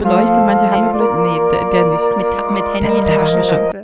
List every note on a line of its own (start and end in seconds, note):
0.00 0.96 F3
0.00 2.79 F4
0.00 0.95 A4
0.00 0.93 F5
0.93 2.33 A#3
0.93 3.72 A#4
0.93 2.80 D5
2.33 2.80 G#3
2.79 3.28 G3
2.79 3.72 A#3
2.79 3.72 D#5
3.30 3.72 F3